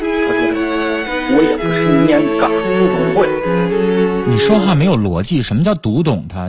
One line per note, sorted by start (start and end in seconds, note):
0.00 1.05 E4
0.00 0.53 E4
0.00 0.53 G#4
0.00 0.54 G#5
0.53 1.05 A3
0.53 1.05 C#5
0.53 1.57 F#5
1.05 1.60 B3
1.05 1.59 D#4
1.05 1.32 B4
1.36 1.58 A4
1.57 2.12 E3
1.57 2.63 E4
1.57 2.11 G#4
1.57 2.10 E5
2.11 2.64 A3
2.11 3.41 A4
2.11 3.16 C#5
2.63 2.90 F#3
2.63 3.42 F#4
2.93 3.16 E3
3.16 3.42 D#3
3.16 3.68 B4
3.41 3.70 F3
3.41 4.73 C#4
3.41 3.94 G#4
3.70 4.21 F#3
3.70 4.23 A4
3.94 4.46 F#4
4.21 4.73 C#3
4.21 4.75 G#4
4.50 4.77 F4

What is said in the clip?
他说的：“我也不是蔫嘎顾种会。你说话没有逻辑，什么叫读懂他？